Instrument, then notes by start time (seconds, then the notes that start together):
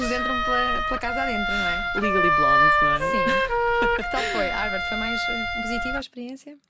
oboe
0.00 D#5
1.03 F5
2.01 D5
3.00 C5
3.49 A#4
4.00 F5